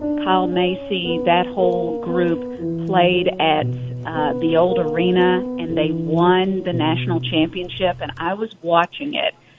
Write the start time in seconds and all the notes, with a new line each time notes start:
0.00 D4
0.51 C#4
1.04 B3
1.57 A#3
2.07 B3
2.58 E3
3.11 F#3
3.60 B2
4.14 B3
4.67 A#3
5.16 B3
5.70 E3
6.21 F#3
6.71 B2